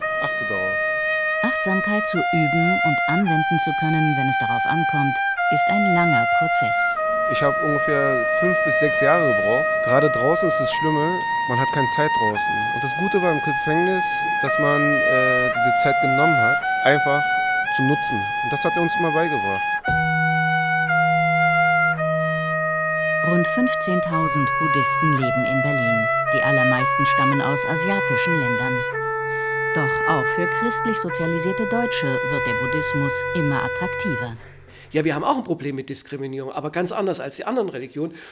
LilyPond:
\new Staff \with { instrumentName = "trumpet" } { \time 4/4 \tempo 4 = 56 dis''2 f''4 g''4~ | g''4 f''4. dis''4.~ | dis''2 ais''4. gis''8~ | gis''4. dis''4 f''4 fis''8~ |
fis''8 gis''2 fis''4 f''8~ | f''8 dis''2 cis''4 e''8~ | e''8 dis''8 cis''8 b'4. a'4~ | a'4 b'2. | }